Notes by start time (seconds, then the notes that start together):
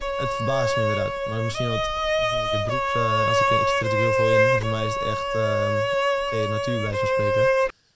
0.00 C#5
1.54 D#5
2.69 C#5
3.83 C5
4.62 C#5
6.92 C5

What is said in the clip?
het verbaast me inderdaad. Maar misschien dat, misschien dat je beroeps... eh, als ik, ik zit er natuurlijk heel veel in. En voor mij is het echt ehm tweede natuur bij van spreken.